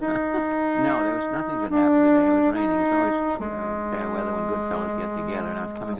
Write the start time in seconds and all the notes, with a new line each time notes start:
0.00 D#4
1.69 D4
2.54 D#4
3.39 G#3